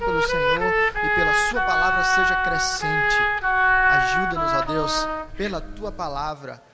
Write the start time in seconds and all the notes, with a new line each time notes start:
0.00 A#4
0.28 B4
0.59 A4
0.94 G#4
1.54 F#4
2.80 G#4
3.41 F#4
4.34 E4
4.65 D#4